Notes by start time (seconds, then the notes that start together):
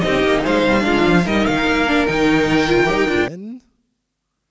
0.00 C4 D#4 G4 D#5
0.23 A#3
0.43 G#3 C5 F5
0.67 G3
0.81 G#3 D4 F4
1.07 F3
1.24 G3 D#4 A#4 D#5
1.46 D#3 F5
1.66 A#3
1.87 D4
2.06 D#3 D#4 G5
2.67 F4
2.86 D#4 G4
3.08 D4 F4